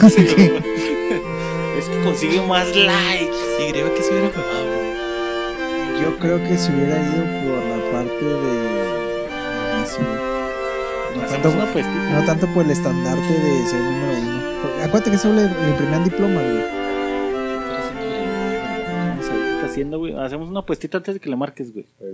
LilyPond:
<<
  \new Staff \with { instrumentName = "violin" } { \time 4/4 \tempo 4 = 97 a'4 c''2.~ | c''4 d''4 c''4 f''8 g''8~ | g''2 f''2~ | f''4 d''2 g''4 |
e''2 f''4 g''4 | a''1 | g''2 f''2 | e''4 f''2 g''4 | }
  \new Staff \with { instrumentName = "violin" } { \time 4/4 e'4 a'4 ais'4 a'8 ais'8 | c''4 ais'4 g'4 c''4 | d''4 c''8 g'8 a'2 | c''4 ais'2 d''4 |
c''2. ais'4 | c''2. d''4~ | d''4 c''8 ais'8 a'4 g'4~ | g'4 a'2 g'4 | }
  \new Staff \with { instrumentName = "viola" } { \time 4/4 c'4 e'8 f'8 g'2 | f'2 e'4 f'4~ | f'4 e'4 c'2 | f'2. d'4 |
g'2 c'4 d'8 e'8 | f'1~ | f'4 e'4 f'4 d'4 | c'2~ c'8 d'8 e'4 | }
  \new Staff \with { instrumentName = "cello" } { \time 4/4 a2 e4 f8 g8 | a8 f8 ais4.~ ais16 g16 a4 | ais4 c'4 f2 | a4 ais2 b4 |
c'4 ais4 a4 g4 | f2 f'8 e'8 d'8 c'8 | ais4 c'4 d'4 b4 | c'8 b8 a8 g8 a8 f8 c'8 b8 | }
>>